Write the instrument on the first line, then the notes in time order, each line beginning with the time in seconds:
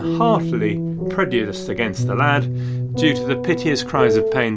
tuba
0.00 E3
0.99 F#3
1.97 B2
2.94 B3
3.95 A3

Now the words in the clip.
heartily prejudiced against the lad due to the piteous cries of pain